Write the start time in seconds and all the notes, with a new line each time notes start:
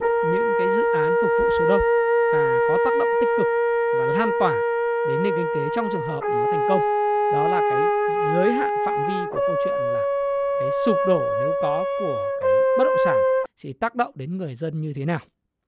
0.00 A#4
6.21 G#4
9.33 C#5
12.41 C5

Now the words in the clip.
những cái dự án phục vụ số đông và có tác động tích cực và lan tỏa đến nền kinh tế trong trường hợp nó thành công đó là cái giới hạn phạm vi của câu chuyện là cái sụp đổ nếu có của cái bất động sản sẽ tác động đến người dân như thế nào.